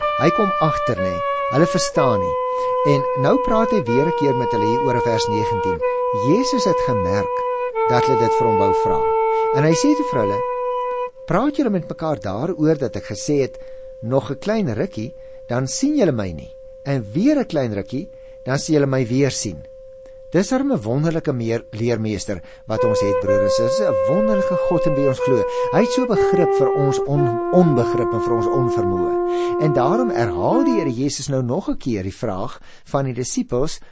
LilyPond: \new Staff \with { instrumentName = "saxophone" } { \time 4/4 \tempo 4 = 62 d''4 cis''4 b'2 | ais'2 b'2 | a'2 b'4. c''8~ | c''1~ |
c''1~ | c''2.~ c''8 b'8 | c''2 b'4 g'4 | f'2.~ f'8 e'8 | }